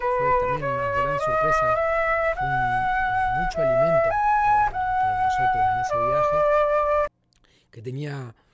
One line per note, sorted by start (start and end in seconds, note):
0.00 0.59 B4
0.60 1.19 C#5
1.19 1.75 D#5
1.75 2.34 E5
2.35 3.53 F#5
3.53 4.10 E5
4.10 4.68 G#5
4.72 5.89 F#5
5.89 7.06 D5